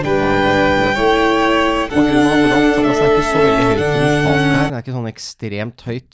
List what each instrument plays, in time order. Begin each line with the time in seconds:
0.00 tuba G3, viola D4, violin B4 G5
0.94 tuba A3, viola E4, violin C#5
1.89 viola D4, tuba D4, violin A4 F#5
2.83 tuba A3, violin E5
3.29 viola C#4
3.76 tuba D3, viola D4, violin F#5
4.23 viola C#4